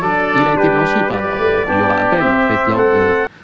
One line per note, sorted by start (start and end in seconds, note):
0.00 0.55 F#3
0.00 1.11 D4
0.00 0.55 A4
0.00 0.56 D5
0.55 1.37 G3
0.55 1.11 G4
0.55 1.11 B4
1.11 1.65 G4
1.11 1.66 B4
1.11 2.19 D5
1.38 1.65 A3
1.65 2.20 B3
1.65 2.19 D4
1.65 2.73 G4
2.19 3.27 C4
2.19 2.74 C4
2.19 2.73 E5
2.73 3.27 A3
2.73 3.27 A4
2.73 3.27 F#5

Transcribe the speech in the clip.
Il a été blanchi par là. Il y aura appel, en fait. L'ordre,